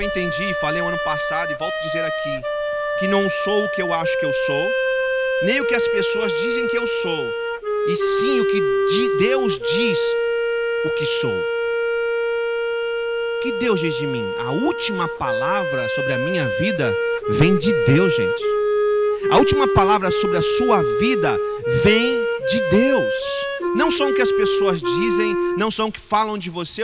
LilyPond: \new Staff \with { instrumentName = "clarinet" } { \time 4/4 \tempo 4 = 75 d''2 dis''4 d''4~ | d''4 c''2 ais'4~ | ais'4. gis'8 g'2 | ais'1~ |
ais'2. c''4~ | c''4 ais'8 gis'8 ais'4 gis'4 | g'4 gis'2 ais'4 | c''4 cis''8 f'8 g'4 f'4 | }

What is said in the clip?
eu entendi, falei no ano passado e volto a dizer aqui: que não sou o que eu acho que eu sou, nem o que as pessoas dizem que eu sou, e sim o que Deus diz o que sou. O que Deus diz de mim? A última palavra sobre a minha vida vem de Deus, gente. A última palavra sobre a sua vida vem de Deus. Não são o que as pessoas dizem, não são o que falam de você,